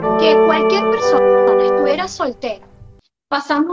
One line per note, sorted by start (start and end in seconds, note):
0.00 1.00 F#3
0.00 0.97 A3
0.00 1.01 A4
0.00 1.99 D5
0.97 1.99 G3
0.97 1.95 B3
0.97 1.99 G4